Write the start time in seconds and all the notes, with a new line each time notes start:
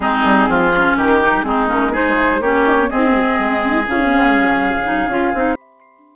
0.00 G#3 C4 D#4 G#4
0.24 G3
0.48 F3 F4
0.75 C#4
0.96 D#3 G4 A#4
1.21 D#4
1.42 G#3 C4 D#4 G#4
1.67 C#4 A#4
1.92 D#4 G#4 C5
2.40 A#3 C#4 G4 C#5
2.89 C4 G#4 D#5
3.38 G#3
3.87 C#3 C#4 F5
4.84 D#4
5.08 C#4 F4
5.34 C4 D#4